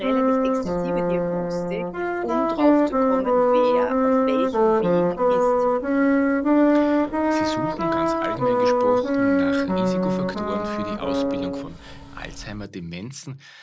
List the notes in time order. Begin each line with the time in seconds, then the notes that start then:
0.00 C4
0.64 F3
1.92 F4
2.28 E4
2.57 D4
2.91 C4
3.23 B3
3.87 C4
4.52 A3
4.82 F3
5.16 B3
5.81 C#4
6.43 D4
7.11 D#4
7.77 E4
8.38 B3
9.02 C#4
9.67 F#3
10.33 G#3
10.99 C#3